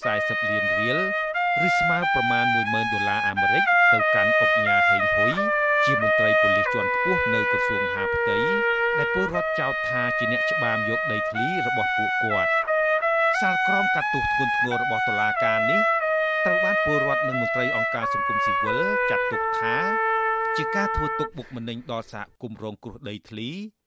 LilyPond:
\new Staff \with { instrumentName = "trumpet" } { \time 4/4 \tempo 4 = 90 dis''2 f''4 g''4 | gis''4 g''8 f''8 dis''4 f''8 dis''8 | d''4 dis''4 b'2 | ais'2 dis''2~ |
dis''4 fis''4. e''8 dis''8 e''8 | fis''4 gis''4 fis''4 e''4 | dis''2 e''4 cis''4 | b'4 a'2. | }